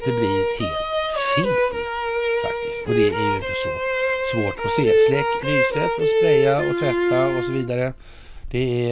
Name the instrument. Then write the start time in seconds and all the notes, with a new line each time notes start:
violin
0.00 A#4
0.59 D#5
1.15 C#5
1.44 B4
1.71 A#4
2.86 G#4
3.11 A#4
3.41 C5
4.57 A#4
4.84 A4
5.12 A#4
5.43 C5
5.71 A#4
5.99 A4
6.58 F4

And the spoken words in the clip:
Det blir helt fel faktiskt. Och det är ju inte så svårt att se. Släck lyset och spraya och tvätta och så vidare. Det